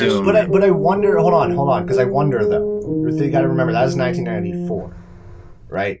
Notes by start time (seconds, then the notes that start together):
0.00 G3
0.23 F3
0.47 G3
0.95 G#3
1.43 F3
1.88 G3
2.35 G#3
2.86 D#3
3.31 E3
3.80 F3